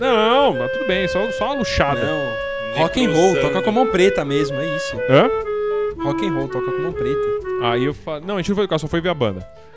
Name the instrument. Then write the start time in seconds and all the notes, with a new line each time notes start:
clarinet
0.00 A#4
0.50 C5
1.49 C#5
3.00 B4
3.73 A4
3.98 B4
4.25 G#4
4.48 C#5
4.96 B4
5.21 A4
5.43 G#4
5.96 E4
6.46 F#4
6.92 G#4
7.41 F#4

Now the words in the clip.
Não, mas tudo bem, só, só uma luxada. Não. Rock and roll, toca com a mão preta mesmo, é isso. Hã? Rock and roll, toca com mão preta. Aí eu falei. Não, a gente não foi do carro, só foi ver a banda.